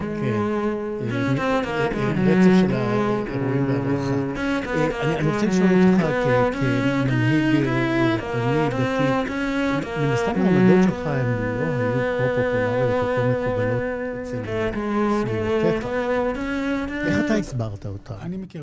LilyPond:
\new Staff \with { instrumentName = "cello" } { \time 4/4 \tempo 4 = 110 gis2 cis'8 c'8 ais8 gis8 | fis4 gis4 cis2 | cis'8 b8 ais8 gis8 fis4 b4 | cis'4 dis'4 e'4 ais4 |
c'4 cis'4 ais4 fis4 | b1~ | b2~ b8 a8 gis4 | a4 b4 cis'4 d'4 | }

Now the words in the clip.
כן. אה, אה, אה, רצף של האירועים בעברך. אני, אני רוצה לשאול אותך כ, כמנהיג רוחני, דתי, מן הסתם העמדות שלך הן לא היו כה פופולריות או כה מקובלות אצל סביבותיך. איך אתה הסברת אותה? אני מכיר